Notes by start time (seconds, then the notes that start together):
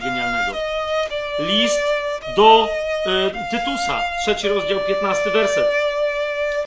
0.00 F5
0.53 D#5
1.10 D5
2.21 D#5
3.33 F5
4.43 D5